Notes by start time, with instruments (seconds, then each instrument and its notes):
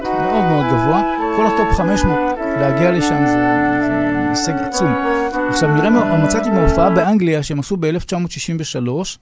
0.00 bassoon D#4, clarinet F#4, oboe B4, flute F#5
0.59 bassoon E4, clarinet E4, flute G#5
1.17 bassoon A3, oboe C#5, flute A5
1.76 bassoon B3, clarinet D4, oboe B4, flute G#5
2.06 flute F#5
2.35 bassoon C#4, clarinet E4, oboe A4, flute E5
2.94 clarinet D4, bassoon D4, flute F#5
3.80 flute E5
4.12 flute F#5
4.42 bassoon C#4
4.70 bassoon B3, clarinet C#4, oboe C#5
5.02 bassoon A#3
5.30 bassoon B3, clarinet D4, oboe F#4
5.58 bassoon A3
5.86 bassoon G3, oboe B4, flute E5
6.44 bassoon A3, clarinet C#4, oboe A4
6.77 oboe E4